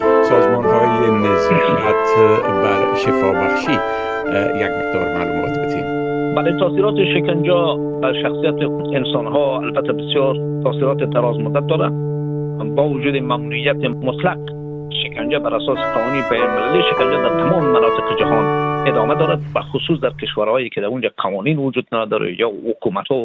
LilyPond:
<<
  \new Staff \with { instrumentName = "trumpet" } { \time 4/4 \tempo 4 = 99 a'4 d''2 c''4 | d''4 e''8 f''8 g''4 f''4~ | f''2. fis''4~ | fis''1~ |
fis''1~ | fis''1~ | fis''2 e''4 d''4~ | d''4 cis''4 d''2 | }
  \new Staff \with { instrumentName = "horn" } { \time 4/4 e'4 a'4 b'4 a'4 | g'2 a'2~ | a'1~ | a'1~ |
a'1~ | a'1~ | a'2. b'4~ | b'4 a'2. | }
  \new Staff \with { instrumentName = "trombone" } { \time 4/4 c'8 b8 a4 e'2 | d'4 c'8 d'8 e'4 d'4~ | d'1~ | d'1~ |
d'1~ | d'1~ | d'2 e'4 fis'4 | e'2 fis'2 | }
  \new Staff \with { instrumentName = "tuba" } { \time 4/4 a8 g8 fis4 gis4 a4 | b4 c'4 cis'4 d'4~ | d'4 d2.~ | d1~ |
d1~ | d1~ | d4 d'4 cis'4 b8 a8 | g8 e8 a4 d2 | }
>>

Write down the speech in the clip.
سازمان های نظارت بر شفابخشی یک مقدار معلومات بتین. بله تاثیرات شکنجه بر شخصیت انسان ها البته بسیار تاثیرات دراز مدت داره. با وجود ممنوعیت مطلق شکنجه بر اساس قوانین بین المللی شکنجه در تمام مناطق جهان ادامه داره به خصوص در کشورهایی که در اونجا قوانین وجود نداره یا حکومت ها